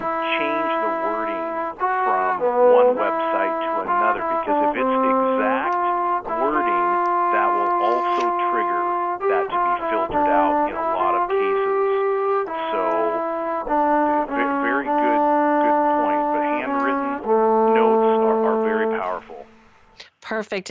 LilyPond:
\new Staff \with { instrumentName = "trombone" } { \time 4/4 \tempo 4 = 101 e'2. fis'4 | b4 e'4. f'8 e'8 d'8 | c'4. f'4 e'8 f'4~ | f'2.~ f'8 g'8 |
f'8 e'8 d'4 e'8 f'8 g'4~ | g'4 e'2 d'4 | cis'4 d'2. | cis'4 a2. | }